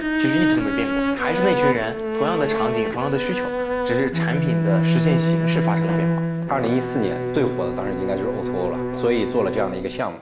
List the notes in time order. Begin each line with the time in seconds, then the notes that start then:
0.00 D#4
0.58 C#4
1.17 B3
1.75 A3
2.94 B3
4.12 E3
6.47 B2